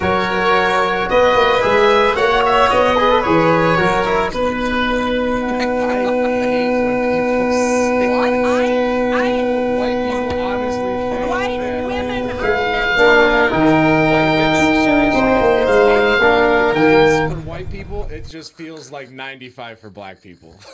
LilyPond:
<<
  \new Staff \with { instrumentName = "oboe" } { \time 4/4 \tempo 4 = 111 cis''2 dis''4 e''4 | fis''8 e''8 dis''4 cis''2 | b'2 fis''2~ | fis''1~ |
fis''1~ | fis''2. f''4~ | f''4 g''2.~ | g''4 f''2 g''4 | }
  \new Staff \with { instrumentName = "violin" } { \time 4/4 ais'2 b'2 | cis''4. b'4. ais'4 | b'1~ | b'1~ |
b'1~ | b'1 | ais'1 | c''2 ais'2 | }
  \new Staff \with { instrumentName = "trombone" } { \time 4/4 fis'2. gis'4 | fis'4. gis'16 a'16 gis'4 fis'8 e'8 | dis'1~ | dis'1~ |
dis'1~ | dis'1 | d'4 dis'2.~ | dis'2 d'4 ais4 | }
  \new Staff \with { instrumentName = "tuba" } { \time 4/4 fis2 b8 ais8 gis4 | ais4 b4 e4 fis4 | b1~ | b1~ |
b1~ | b2. gis4 | ais4 dis2 dis'8 d'8 | c'8 ais8 gis4 ais4 dis4 | }
>>